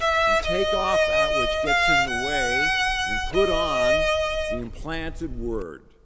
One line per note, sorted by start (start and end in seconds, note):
0.00 0.42 E5
0.43 1.66 D#5
1.66 2.07 F5
2.07 3.32 F#5
3.33 4.59 D#5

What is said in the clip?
and take off that which gets in the way and put on the implanted word,